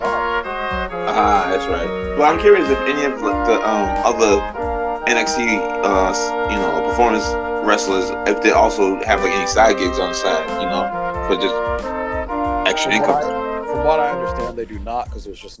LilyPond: <<
  \new Staff \with { instrumentName = "flute" } { \time 4/4 \tempo 4 = 132 cis''4 dis''4 f''2 | dis''2. f''4 | g''4 gis''4 f''4 g''4 | f''1~ |
f''1 | g''4 dis''2 f''4~ | f''8 dis''8 d''4 c''8 dis''8 f''4 | g''4 f''8 dis''8 d''4 c''4 | }
  \new Staff \with { instrumentName = "oboe" } { \time 4/4 ais'4 c''4 cis''2~ | cis''4 c''2 ais'4~ | ais'4 c''4 ais'2~ | ais'1~ |
ais'1 | d''4 c''2. | ais'8 a'8 ais'4 a'4 ais'4~ | ais'4 c''4 ais'2 | }
  \new Staff \with { instrumentName = "trombone" } { \time 4/4 f'4 fis'4 gis'2 | ais'4 gis'2 f'4 | dis'8 d'8 dis'4 d'4 dis'4 | d'1~ |
d'1 | g'2. c'4 | f'2 dis'4 f'4 | dis'8 d'8 c'4 d'8 dis'8 f'4 | }
  \new Staff \with { instrumentName = "bassoon" } { \time 4/4 ais4 gis8 fis8 f8 dis8 cis4 | fis4 gis4 c'4 d'4 | dis'4 gis4 ais4 dis4 | ais1~ |
ais1 | b4 c'4. ais8 a8 g8 | f4 ais4 c'4 d'4 | dis'4 a4 ais4 f4 | }
>>